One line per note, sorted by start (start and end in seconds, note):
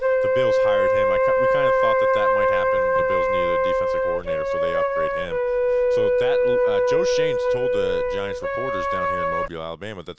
0.00 4.21 C5
4.24 5.27 C#5
5.27 8.42 B4
8.42 9.47 C#5